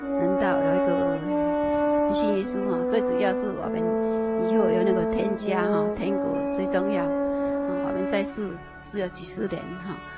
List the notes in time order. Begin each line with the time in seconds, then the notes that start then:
0.00 C#4
1.19 D4
2.42 B3
3.60 A3
5.40 G#3
5.96 C#4